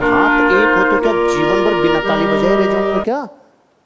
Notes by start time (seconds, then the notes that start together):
0.00 A#3 D4 F4 A#4
0.50 D#4 C5
1.01 F4 A#4 D5
2.01 G3 G4 D#5